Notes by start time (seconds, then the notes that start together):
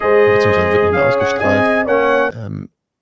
0.00 G#3 G#4 C5 D#5
0.92 C#4 C#5 F5
1.19 F#5
1.39 C4 D#5 G#5
1.85 A#3 C#4 C#5 F#5